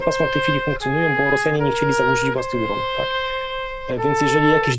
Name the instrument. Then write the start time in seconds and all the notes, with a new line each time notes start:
oboe
0.00 C5
0.80 G#4
1.59 A#4
2.36 C5
3.97 A4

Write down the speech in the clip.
pasma w tej chwili funkcjonują, bo Rosjanie nie chcieli zagłuszyć własnych dronów, tak. E, Więc jeżeli jakieś